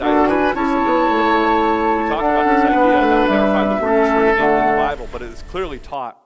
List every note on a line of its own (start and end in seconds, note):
0.00 0.54 D4
0.00 0.53 F#4
0.00 0.28 A4
0.00 0.26 F#5
0.26 0.54 B4
0.26 0.54 G#5
0.53 0.81 C#4
0.53 2.17 E4
0.53 2.17 C#5
0.53 2.17 A5
0.84 1.08 B3
1.08 2.17 A3
2.17 3.81 D4
2.17 2.44 D4
2.17 2.71 A4
2.17 3.26 F#5
2.44 2.71 C#4
2.71 2.99 B3
2.71 3.80 B4
2.99 3.26 A3
3.26 3.79 G3
3.26 4.35 E5
3.79 4.34 A3
3.79 4.34 C#4
3.79 4.94 A4
4.34 4.91 D3
4.34 4.88 A3
4.34 4.93 F#5